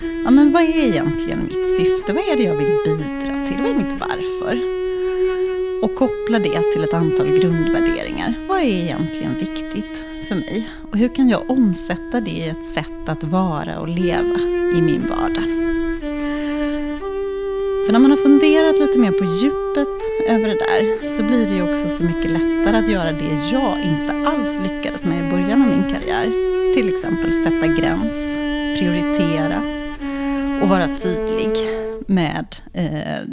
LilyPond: \new Staff \with { instrumentName = "viola" } { \time 4/4 \tempo 4 = 60 e'4. fis'8 gis'4 cis'4 | fis'2 gis'4 fis'8 e'8 | dis'2. e'4~ | e'2 f'4 e'4 |
d'4 g'2. | a'4 d'4 e'4 d'4~ | d'4 cis'4 fis'4 e'4 | d'2 cis'4 a4 | }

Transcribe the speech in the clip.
ja, men vad är egentligen mitt syfte? Vad är det jag vill bidra till? Vad är mitt varför? Och koppla det till ett antal grundvärderingar. Vad är egentligen viktigt för mig? Och hur kan jag omsätta det i ett sätt att vara och leva i min vardag. För när man har funderat lite mer på djupet över det där så blir det ju också så mycket lättare att göra det jag inte alls lyckades med i början av min karriär. Till exempel sätta gräns, prioritera och vara tydlig med eh,